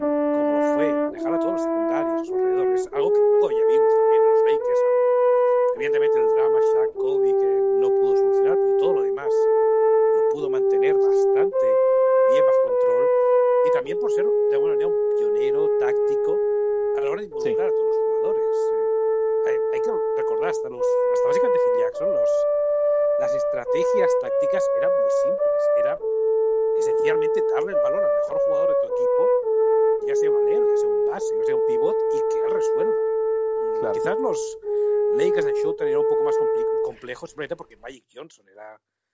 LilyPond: \new Staff \with { instrumentName = "horn" } { \time 4/4 \tempo 4 = 52 d'4 e'4 fis'8 gis'8 a'4 | b'4 a'4 g'2 | a'4 g'4 c''4 b'4 | gis'2. a'4~ |
a'2 b'4 d''4~ | d''8 b'8 cis''4 d''8 a'4. | d''8 cis''8 b'8 a'8 gis'4 a'4~ | a'2 gis'4 a'4 | }